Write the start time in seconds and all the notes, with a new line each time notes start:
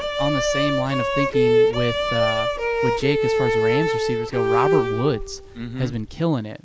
0.00 D5
0.89 C#5
1.33 A4
1.73 D5
2.57 A#4
3.00 A4
4.31 G4